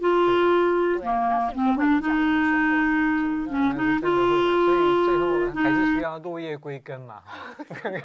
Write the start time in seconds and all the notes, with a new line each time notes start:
0.00 F4
1.02 A#3
1.54 C4
1.76 D4
2.00 D#4
3.49 C#4
3.74 D#4
4.01 F4
5.52 D#4